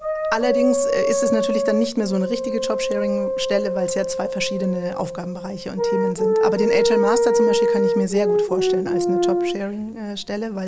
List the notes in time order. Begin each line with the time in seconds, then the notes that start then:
0.00 D#5
0.40 C#5
1.94 C5
5.76 A#4
6.17 A4
6.55 A#4
8.09 G#4
8.48 F#4
8.84 F4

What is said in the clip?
Allerdings äh, ist es natürlich dann nicht mehr so eine richtige Jobsharing-Stelle, weil es ja zwei verschiedene Aufgabenbereiche und Themen sind. Aber den HL Master zum Beispiel kann ich mir sehr gut vorstellen als eine Jobsharing-Stelle, weil